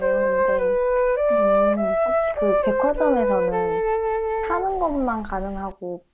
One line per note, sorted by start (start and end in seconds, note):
0.00 0.58 C5
0.58 1.16 B4
1.16 1.75 D5
1.76 2.34 E5
2.35 2.62 D5
2.62 2.91 C5
2.95 3.51 B4
3.51 4.68 A4